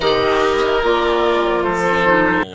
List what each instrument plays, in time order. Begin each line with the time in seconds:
0.00 bassoon D#3, clarinet G4, oboe A#4, flute D#5
0.82 bassoon A#3, clarinet F4, flute D5
1.63 bassoon F3, oboe A4, flute C5
2.06 clarinet D#4